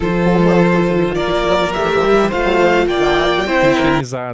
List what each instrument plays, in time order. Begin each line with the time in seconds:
0.00 cello F3, viola F4, violin A4 C5
1.14 cello A#3, violin A#4 D5
1.72 cello A3, viola G4, violin E5
2.02 cello G3
2.27 cello A3, viola F4, violin C5 F5
2.87 cello A#3, violin D5 G5
3.45 cello C4, viola E4, violin C5
3.75 violin A#4